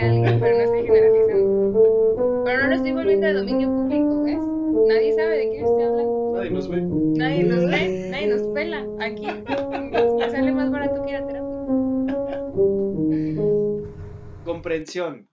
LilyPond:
\new Staff \with { instrumentName = "tuba" } { \time 4/4 \tempo 4 = 139 ais,4 ais4 a4 g4 | a4 b4 c'4 g4 | c'4 d'4 dis'4 a4~ | a4 ais2 fis8 f8 |
dis4 f4 fis4 gis4~ | gis2 cis'4 ais4 | c'4 cis'2 c'4 | cis'4 g4 dis4 gis4 | }